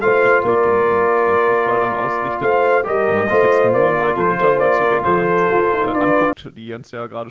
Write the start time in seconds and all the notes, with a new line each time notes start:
0.00 A3 F4 C5 F5
0.42 A#3 A#4 D5
2.41 A3 C5 F5
2.83 G3 G4 A#4 D#5
3.29 A3 F4 C5
3.72 A#3 D5
3.96 A#4
4.15 F3 A4 C5
4.39 A3 C5
4.59 A#3 D5
4.80 A#4
5.03 F3 A4 C5
5.50 F4
5.72 D#4
5.92 D4 B4 D5